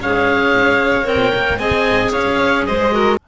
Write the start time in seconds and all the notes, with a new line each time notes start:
0.00 C#4 G#4 C#5 F5
1.04 C4 A#4 G5
1.34 A#3
1.58 C4 G#4 D#5 G#5
2.11 C#4 C#5 F5
2.65 G#3 C5 D#5
2.91 F#4 A#4